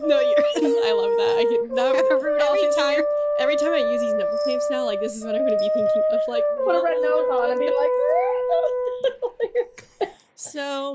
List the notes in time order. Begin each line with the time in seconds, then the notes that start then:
0.00 D5
0.54 A#4
1.69 C5
2.23 D5
5.21 D#5
6.32 D5
6.57 C5
6.85 B4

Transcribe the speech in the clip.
No, you're. I love that. I can that, Rudolph every time. here. Every time I use these nipple clamps now, like this is what I'm going to be thinking of. Like Put a red nose on and be like, so.